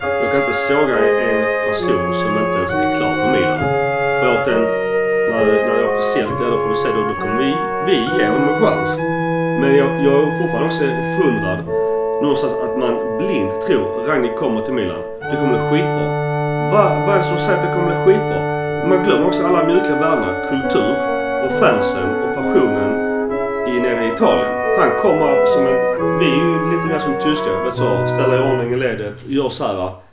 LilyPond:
<<
  \new Staff \with { instrumentName = "trumpet" } { \time 4/4 \tempo 4 = 67 f''4 dis''4 cis''4 fis''4 | f''4 dis''2 cis''4~ | cis''4 fis''4 gis''2~ | gis''4 a''2.~ |
a''4 fis''2.~ | fis''4. e''8 fis''2~ | fis''2 e''4 dis''4 | e''8 dis''8 cis''2 b'4 | }
  \new Staff \with { instrumentName = "horn" } { \time 4/4 cis''4 c''4 cis''4. c''8 | cis''4. ais'8 c''4 gis'4 | ais'4 b'2.~ | b'4 cis''2.~ |
cis''4 a'2.~ | a'2. cis''4 | b'8 a'8 gis'4. ais'8 b'4~ | b'2 ais'4 fis'4 | }
  \new Staff \with { instrumentName = "trombone" } { \time 4/4 gis'2. fis'4 | gis'4 ais'4 gis'8 fis'8 f'4 | fis'2 e'2~ | e'1~ |
e'4 d'2.~ | d'2. cis'4 | d16 cis'8. dis'4 e'4 fis'4 | b4 gis'4 fis'8 e'8 dis'4 | }
  \new Staff \with { instrumentName = "tuba" } { \time 4/4 cis'4 gis4 f4 dis4 | cis4 fis4 gis4 cis4 | fis4 dis4 e2~ | e4 a2.~ |
a4 d2.~ | d4 d'4. cis'8 b8 ais8 | b4 c'4 cis'4 b8 a8 | gis8 fis8 e4 fis4 b,4 | }
>>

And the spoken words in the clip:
Jag kan inte såga en person som inte ens är klar för Milan. För åt den, när, när det är officiellt, ja då får vi se. Då, då kommer vi, vi ge honom en chans. Men jag, jag är fortfarande också fundrad. Någonstans att man blint tror Ragnik kommer till Milan. Det kommer bli skitbra. Va, vad är det som säger att det kommer bli skitbra? Man glömmer också alla mjuka värdena. Kultur och fansen och passionen i, nere i Italien. Han kommer som en... Vi är ju lite mer som tyskar. Vet så, ställa i ordning i ledet, gör så här